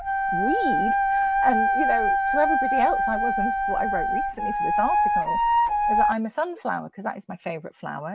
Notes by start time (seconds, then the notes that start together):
0.00 G5
4.37 G#5
5.25 A#5
5.68 G#5